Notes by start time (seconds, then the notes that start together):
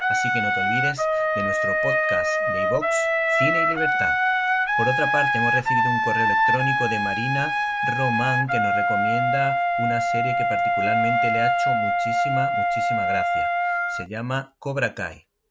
0.00 F#5
0.97 D#5
2.80 E5
3.76 F#5
4.67 G#5
5.65 A5
6.58 G#5
8.47 F5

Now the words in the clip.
Así que no te olvides de nuestro podcast de iVox Cine y Libertad. Por otra parte, hemos recibido un correo electrónico de Marina Román que nos recomienda una serie que particularmente le ha hecho muchísima, muchísima gracia. Se llama Cobra Kai